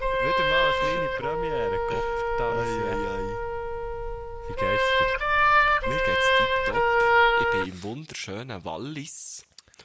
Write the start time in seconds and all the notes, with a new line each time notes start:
0.00 C5
1.21 A#4
4.57 C5
5.20 D5
5.82 C5
6.73 A#4